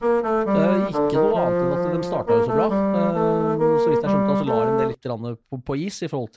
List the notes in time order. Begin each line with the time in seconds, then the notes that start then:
0.01 A#3
0.23 A3
0.45 G3
0.92 D3
1.13 D#3
1.33 F3
2.26 A#3
2.47 A3
2.68 G3
3.13 A3
3.58 A#3
4.04 G3
4.45 A3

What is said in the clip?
Eh, ikke noe annet enn at de starta jo så bra. Eh, så vidt jeg skjønte, så la de det litt på, på is i forhold